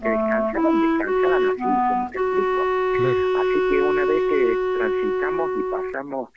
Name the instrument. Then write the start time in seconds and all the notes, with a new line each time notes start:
clarinet
0.00 A3
0.53 E4
1.04 F#4
1.56 B3
2.14 F#4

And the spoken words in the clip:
que descansaban, descansaban así, como te explico. Así que una vez que transitamos y pasamos